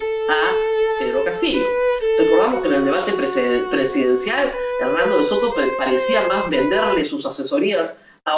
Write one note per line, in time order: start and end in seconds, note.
0.00 1.50 A4
1.52 2.00 B4
2.00 2.50 A4
2.51 4.51 F#4
4.52 5.50 B4
5.50 6.50 C5
6.51 7.01 B4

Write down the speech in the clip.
a Pedro Castillo. Recordamos que en el debate presidencial, Hernando de Soto parecía más venderle sus asesorías a